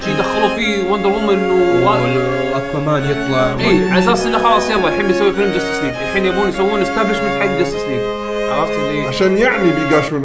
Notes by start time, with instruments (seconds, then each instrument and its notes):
0.00 cello C4, viola G#4, violin D#5 G#5
0.60 cello C#4, violin C#5 F5
2.96 cello A3, viola C#4, violin F#5
3.29 cello G#3
3.57 cello F#3, viola F#4, violin A5
4.16 cello B3, violin D#5 G#5
4.76 cello C#4, viola F4, violin C#5
5.32 viola A#4, violin D#5 F#5
5.93 cello C4, viola G#4, violin G#5
6.23 violin F#5
6.52 cello C#4, violin C#5 F5
7.15 cello C#3
7.71 cello G#3, violin C5 D#5
9.50 cello C#4, violin C#5 F5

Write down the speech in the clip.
شي دخلوا فيه Wonder Woman و و Aquaman يطلع اي على أساس إنه خلاص يلا الحين بيسوي فيلم Justice League الحين يبون يسوون establishment حق Justice League عرفت اللي عشان يعني بيقاشون